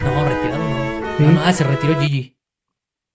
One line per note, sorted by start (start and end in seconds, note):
0.00 0.50 B3
0.00 0.51 D#4
0.00 0.26 F#4
0.00 0.49 B4
0.26 0.52 G#4
0.49 1.01 A3
0.49 1.02 E4
0.49 1.53 A4
0.49 1.01 C#5
1.02 1.29 G#3
1.02 1.53 F#4
1.02 1.55 D#5
1.30 1.55 F#3
1.53 2.06 G#3
1.53 2.07 E4
1.53 2.05 B4
1.53 2.07 E5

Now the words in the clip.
No, retirado no. Sí. No, no, ah, se retiró Gigi.